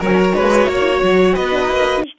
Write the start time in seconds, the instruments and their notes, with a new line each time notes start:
0.00 cello F#3, viola F#4, violin A#4 C#5
0.33 cello G#3, violin B4
0.67 cello A#3, violin C#5
1.02 cello F#3
1.34 cello B3, violin B4 D#5
1.68 cello A#3